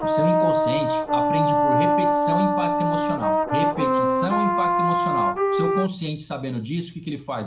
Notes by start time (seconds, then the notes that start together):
0.00 D#4
1.07 D4
3.20 D#4
3.48 D4
3.77 C4
4.29 F4
5.36 G4